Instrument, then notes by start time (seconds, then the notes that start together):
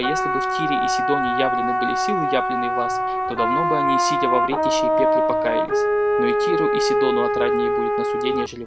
trombone
0.02 F#4
3.37 F4
4.54 D#4
5.68 G#4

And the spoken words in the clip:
если бы в Тире и Сидоне явлены были силы, явленные вас, то давно бы они, сидя во вретище и пепле, покаялись. Но и Тиру, и Сидону отраднее будет на суде, нежели